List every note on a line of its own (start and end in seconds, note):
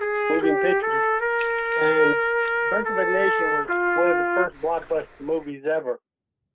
0.00 0.41 G#4
0.42 0.81 G4
0.81 1.20 A4
1.20 2.85 A#4
2.85 3.67 A4
3.68 4.51 F4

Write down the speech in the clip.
moving pictures. And Birth of a Nation was one of the first blockbuster movies ever.